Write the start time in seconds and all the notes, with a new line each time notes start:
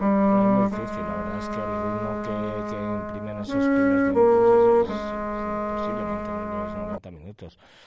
0.00 G3
0.70 G#3
3.46 C#4
4.14 A#3
4.88 G#3